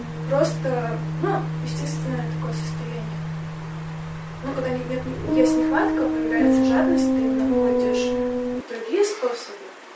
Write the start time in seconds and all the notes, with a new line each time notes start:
0.00 D#3
5.27 D#4
6.38 C4
7.48 B3